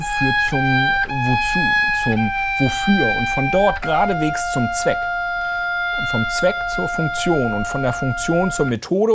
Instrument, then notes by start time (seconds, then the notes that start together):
oboe
0.00 G#5
0.51 G5
1.08 G#5
2.16 G5
3.81 F5